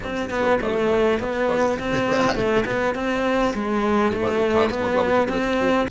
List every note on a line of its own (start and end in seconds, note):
0.03 0.30 C4
0.30 0.59 B3
0.60 1.19 A3
1.19 1.78 B3
1.79 2.35 C4
2.35 2.64 A3
2.65 2.94 B3
2.94 3.53 C4
3.54 4.12 G#3
4.12 4.70 A3
4.70 5.28 B3
5.28 5.87 C4